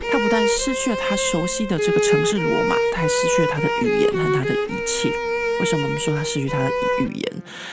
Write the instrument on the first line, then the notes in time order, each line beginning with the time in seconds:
violin
0.02 A#4
0.58 C5
1.76 G#4
2.35 A#4
2.96 B4
3.56 A#4
3.84 G#4
4.13 F#4
4.43 G#4
4.68 A#4
6.47 B4